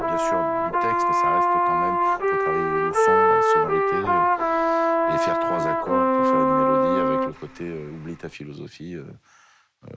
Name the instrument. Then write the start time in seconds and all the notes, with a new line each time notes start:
trombone
0.00 E4
0.73 F4
2.20 G4
2.94 A4
3.68 G4
4.06 F4
4.39 E4
5.86 C4